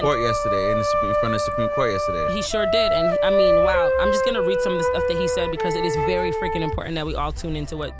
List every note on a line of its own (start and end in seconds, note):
0.00 2.47 D5
2.49 3.11 E5
3.11 3.72 D5
3.72 4.33 C5
4.33 5.56 B4
5.56 6.80 A4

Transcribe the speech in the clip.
court yesterday in the Supreme- in front of the Supreme Court yesterday. He sure did. And I mean, wow. I'm just going to read some of the stuff that he said because it is very freaking important that we all tune into what